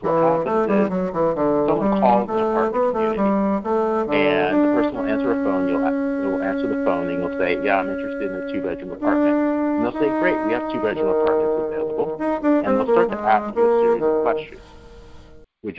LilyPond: \new Staff \with { instrumentName = "bassoon" } { \time 4/4 \tempo 4 = 133 e4 a8 g8 fis8 e8 d4 | g4 a4 b8 a8 g4 | a4 d4 d'4 cis'4~ | cis'1~ |
cis'1 | d'2 dis'2~ | dis'16 dis2~ dis8. dis'8 d'8 | c'8 ais8 gis4 ais4 dis4 | }